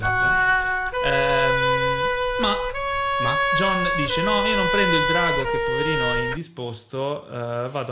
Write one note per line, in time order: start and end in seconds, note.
0.01 0.92 F#4
0.92 2.73 B4
2.73 4.09 C#5
4.09 5.43 B4
5.43 6.34 A#4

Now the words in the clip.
Esattamente. Ehm, ma Ma John dice: No, io non prendo il drago che poverino è indisposto, eh, vado